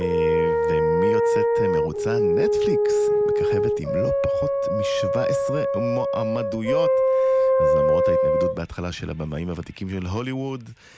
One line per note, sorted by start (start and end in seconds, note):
0.00 1.90 A#4
1.92 3.83 G#4
3.83 6.65 C#5
6.65 8.55 C5